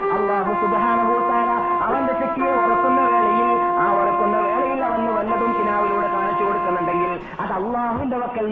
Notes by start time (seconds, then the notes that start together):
0.00 G4
0.45 F4
1.91 E4
2.38 F4
4.78 E4
5.28 F4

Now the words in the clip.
അള്ളാഹു സുബാനുവത്താല അവന്റെ ശക്തിയെ ഉറക്കുന്ന വേളയിൽ ആ ഉറക്കുന്ന വേളയിൽ അവന് വല്ലതും കിനാവിലൂടെ കാണിച്ചു കൊടുക്കുന്നുണ്ടെങ്കിൽ അത് അള്ളാഹുവിന്റെ വക്കൽ